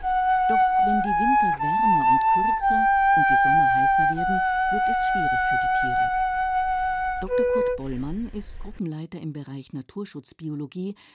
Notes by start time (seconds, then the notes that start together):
0.00 F#5
1.03 G#5
1.58 A5
2.59 G5
4.15 F#5
7.27 B4